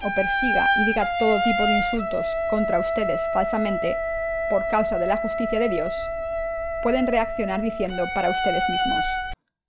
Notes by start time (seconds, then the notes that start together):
0.00 G5
0.99 F5
1.98 E5
7.88 F#5